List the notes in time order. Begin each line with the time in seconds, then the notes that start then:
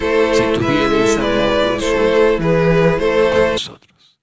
0.00 A3 E4 A4 C5
0.60 G#3 B4 E5
0.90 A4
1.19 B4 D5
1.79 A3 A4 C5
2.38 E3 G#4 B4
2.98 A3 A4 C5